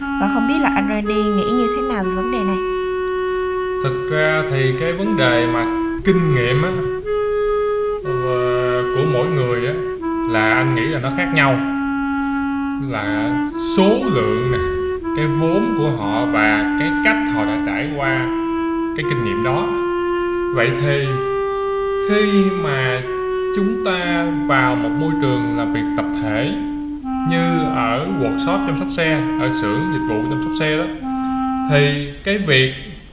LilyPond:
\new Staff \with { instrumentName = "clarinet" } { \time 4/4 \tempo 4 = 60 cis'4 gis'4 fis'2~ | fis'4 e'4 fis'4 gis'4 | fis'2 e'4 cis'4~ | cis'4 d'8 e'8 fis'4 e'4 |
d'2 e'4 f'4~ | f'4 g'2 fis'4 | d'2. c'4 | cis'4 dis'2 c'4 | }